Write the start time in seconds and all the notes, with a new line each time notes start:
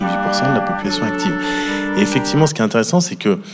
0.00 G3 A#3 D4 G4
0.81 F#3 D4 A4
0.87 A4
1.66 G3 A#4
2.10 G4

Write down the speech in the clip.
ou 8 de la population active. Et effectivement, ce qui est intéressant, c'est que